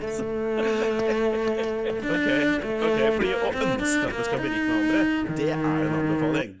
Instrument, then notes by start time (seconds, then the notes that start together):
cello
0.00 A3
2.02 D4
2.62 A3
3.23 A#3
3.53 C4
3.79 D4
4.10 A#3
4.37 D#4
5.27 D#3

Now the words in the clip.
Så. Ok, ok, fordi å ønske at det skal berike noen andre, det er en anbefaling.